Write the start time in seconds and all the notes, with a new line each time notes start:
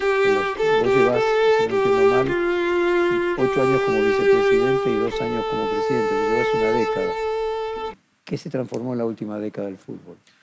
0.00 G4
0.58 A4
0.84 G4
1.12 A4
1.70 G4
2.27 F4
3.38 G4
5.10 A4